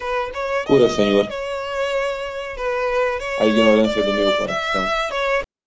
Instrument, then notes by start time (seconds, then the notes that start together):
violin
0.00 B4
0.34 C#5
0.66 D#5
1.29 C#5
2.56 B4
3.19 C#5
3.83 D5
4.47 E5
5.10 C#5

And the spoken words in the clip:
Cura, Senhor, a ignorância do meu coração.